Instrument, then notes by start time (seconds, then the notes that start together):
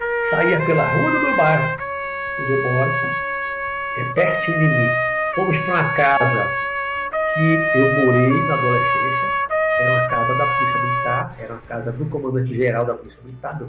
trumpet
0.00 A#4
0.59 C5
1.78 C#5
4.16 D#5
5.32 C#5
7.12 D#5
8.30 C#5
9.49 D#5
10.09 C#5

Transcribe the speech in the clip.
saía pela rua do meu bairro, onde eu moro, é pertinho de mim. Fomos para uma casa que eu morei na adolescência, era uma casa da Polícia Militar, era uma casa do comandante-geral da Polícia Militar, meu